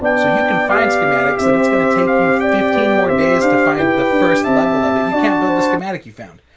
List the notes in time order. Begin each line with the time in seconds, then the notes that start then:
0.00 B3 D4 D5 G5
0.69 G4 F5
1.37 C4 C5 E5
2.06 F5
2.39 D5 G5
2.72 B3
3.06 C4 C5 E5
3.41 D4 F5
3.76 E4 B4 G5
4.10 D4
4.43 C4 E5 A5
5.12 D4 F#4 D5
5.46 C5